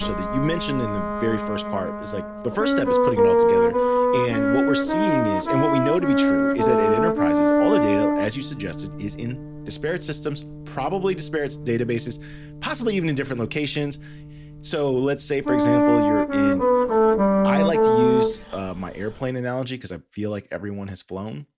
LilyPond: \new Staff \with { instrumentName = "bassoon" } { \time 4/4 \tempo 4 = 105 gis1~ | gis8 cis'8 b8 ais4 b4 cis'8~ | cis'8 dis'4 e'4 cis'4 a8~ | a8 d'2 d4.~ |
d1~ | d1~ | d2. d'4~ | d'8 cis'8 b8 a8 g4 a4 | }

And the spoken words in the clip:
So that you mentioned in the very first part is like the first step is putting it all together. And what we're seeing is, and what we know to be true is that at enterprises, all the data, as you suggested, is in disparate systems, probably disparate databases, possibly even in different locations. So let's say, for example, you're in, I like to use uh, my airplane analogy because I feel like everyone has flown.